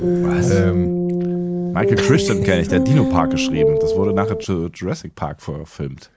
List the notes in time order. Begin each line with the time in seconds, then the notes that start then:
0.00 F3
1.77 G3
2.68 C4
3.54 A3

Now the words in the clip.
Was? Ähm, Michael Christian kenne ich, der hat Dino Park geschrieben. Das wurde nachher zu Jurassic Park verfilmt.